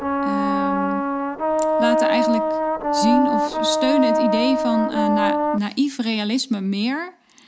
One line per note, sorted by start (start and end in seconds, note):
0.00 1.38 C#4
1.38 2.79 D#4
2.80 3.50 D4
3.52 4.92 D#4
4.92 5.58 D4